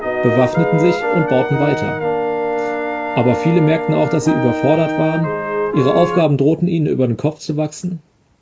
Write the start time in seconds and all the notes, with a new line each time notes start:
0.00 B3 D#4 F#4 D#5
0.26 A#3
0.51 G#3 B4 F5
1.01 A#3 D4 A#4
1.27 F#5
1.51 D#3 D#4
2.00 A#3 D4 F5
4.22 D#4 G5
4.73 D#3
5.23 G#3 G#4 C5
5.72 G3 F4 C#5
5.99 F3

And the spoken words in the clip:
bewaffneten sich und bauten weiter. Aber viele merkten auch, dass sie überfordert waren, ihre Aufgaben drohten ihnen über den Kopf zu wachsen,